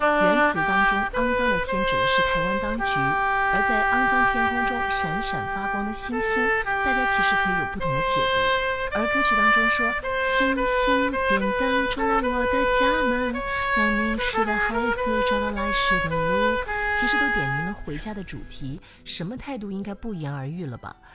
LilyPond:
\new Staff \with { instrumentName = "oboe" } { \time 4/4 \tempo 4 = 108 d'4 g'4 b'4 c''4~ | c''4 g'2.~ | g'2. a'4 | g'2 c''2 |
d''2 c''4 b'4 | c''8 b'4 a'8 b'2 | cis''4. b'16 a'16 gis'8 ais'8 b'4 | cis''4 b'4 gis'2 | }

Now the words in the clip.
原词当中“肮脏的天”指的是台湾当局，而在肮脏天空中闪闪发光的星星，大家其实可以有不同的解读。而歌曲当中说：“星星点灯，照亮我的家门，让迷失的孩子找到来时的路。”其实都点明了回家的主题，什么态度应该不言而喻了吧？